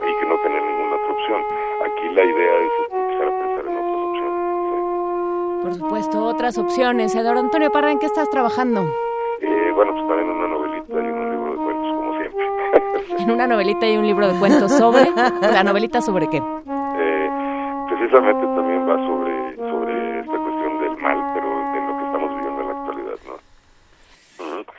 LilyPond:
\new Staff \with { instrumentName = "saxophone" } { \time 4/4 \tempo 4 = 83 gis'2. ais'4 | fis'4 f'2. | dis'4 f'8 fis'8 gis'2 | ais'4 dis'2 ais4 |
dis'4 g'4 f'2~ | f'2 dis'4 cis'4~ | cis'4 c'2 ais4 | dis'4 cis'2. | }